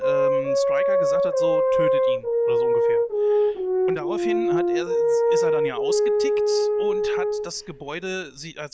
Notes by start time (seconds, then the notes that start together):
0.00 C5
0.43 C#5
1.31 C5
2.23 A#4
3.09 G#4
3.55 F#4
3.99 F4
4.86 A#4
5.73 G#4